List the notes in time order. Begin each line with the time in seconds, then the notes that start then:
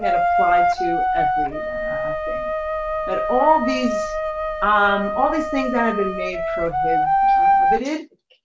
0.00 F5
0.75 F#5
1.50 D#5
6.31 E5
6.70 F#5
7.05 G5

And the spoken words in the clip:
that applied to every uh, thing. That all these, um, all these things that have been made prohibited